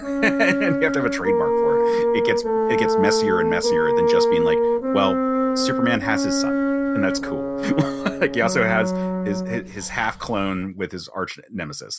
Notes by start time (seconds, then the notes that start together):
0.00 C#4
1.23 A#3
2.42 A3
3.61 A#3
4.80 C4
6.00 C#4
7.20 C#3
8.41 F#3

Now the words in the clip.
and you have to have a trademark for it it gets it gets messier and messier than just being like well superman has his son and that's cool. like he also has his, his, his half clone with his arch nemesis.